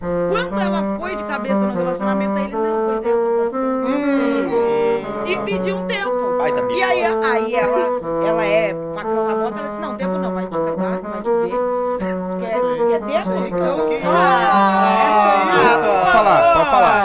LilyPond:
\new Staff \with { instrumentName = "bassoon" } { \time 4/4 \tempo 4 = 120 f4 g4 gis4 g8 f8 | g4 a4 ais4 c'4 | cis'4 ais4 gis4 fis4 | b2 a4 b4 |
e2 a4 gis4 | fis4 e8 fis8 gis8 ais8 b4 | fis4 b8 ais8 gis8 fis8 f8 dis8 | f4 g4 gis4 dis4 | }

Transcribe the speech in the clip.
Quando ela foi de cabeça no relacionamento, aí ele, não, pois é, eu tô confuso, não sei. E pediu um tempo. Baita E aí, aí ela, ela é facão na bota, ela disse, não, tempo não, vai te catar, vai te fuder. Quer, isso aí. quer tempo? aí, então. que- Ah, Pode falar, pode falar.